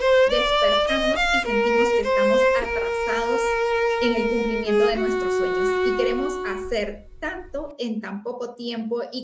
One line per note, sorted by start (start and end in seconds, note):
0.00 0.29 C5
0.29 0.87 D5
0.87 1.16 D#5
1.16 1.44 F5
1.44 2.02 A#4
2.03 2.62 C5
2.63 4.65 A#4
4.65 4.94 G#4
4.96 6.71 F#4